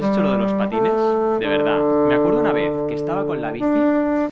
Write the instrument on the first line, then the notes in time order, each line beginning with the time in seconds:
bassoon
0.00 G3
0.70 A3
1.41 D3
3.58 D4